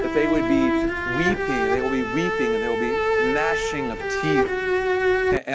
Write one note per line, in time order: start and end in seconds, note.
0.00 0.88 E4
0.88 1.33 F4
1.33 1.77 G4
1.77 4.00 A4
4.00 4.45 G4
4.46 5.35 F#4